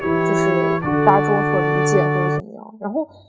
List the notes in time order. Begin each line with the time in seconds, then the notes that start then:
0.00 E3 E4 G4 C#5
0.81 D3 F#4 A4 D5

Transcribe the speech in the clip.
就是。大众所理解或者怎么样，然后